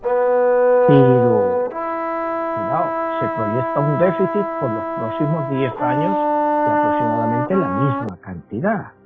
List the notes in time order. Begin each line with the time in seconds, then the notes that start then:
0.03 B3
1.70 E4
5.78 D4
7.50 C#4